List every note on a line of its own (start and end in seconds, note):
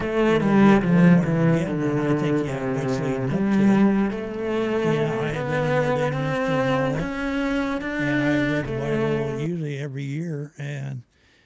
0.00 0.40 A3
0.40 0.81 G3
0.82 1.23 F3
1.24 1.65 E3
1.67 2.47 D3
2.47 3.28 C3
3.28 4.11 G3
4.11 5.34 A3
5.34 6.12 B3
6.12 6.95 C4
6.99 7.81 C#4
7.81 8.63 D4
8.65 9.46 A3